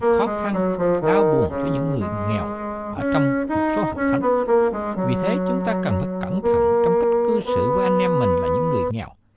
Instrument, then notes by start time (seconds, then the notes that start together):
bassoon
0.00 A#3
0.25 G#3
0.53 F#3
0.77 F3
1.00 D#3
1.48 C#3
1.99 G#3
2.96 C#4
3.48 D#4
3.95 C#4
4.20 B3
4.46 A#3
4.72 G#3
4.95 F#3
6.41 A#3
7.45 B3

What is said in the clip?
khó khăn, đau buồn cho những người nghèo ở trong một số hội thánh. Vì thế chúng ta cần phải cẩn thận trong cách cư xử với anh em mình là những người nghèo,